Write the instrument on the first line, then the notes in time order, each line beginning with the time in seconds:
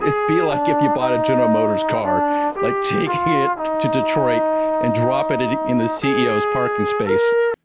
trombone
0.00 G#4
0.50 D4
1.00 D#4
2.03 D4
2.55 G4
3.06 F4
3.57 D#4
6.02 G#4
7.05 A#4